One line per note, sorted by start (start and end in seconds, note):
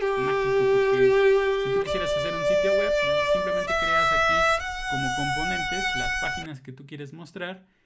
0.00 1.85 G4
1.85 3.67 D5
3.67 4.59 E5
4.59 6.44 F#5